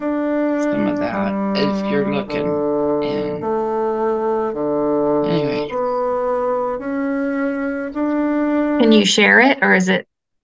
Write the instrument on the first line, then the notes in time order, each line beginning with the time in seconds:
bassoon
0.00 D4
1.11 G3
2.26 D3
3.40 A3
4.53 D3
5.69 B3
6.79 C#4
7.93 D4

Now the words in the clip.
some of that if you're looking and anyway. Can you share it or is it?